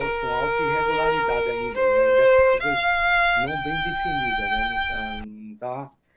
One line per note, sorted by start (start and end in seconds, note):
0.00 1.74 A#4
1.74 2.59 C5
2.59 3.46 F5
3.46 5.20 G5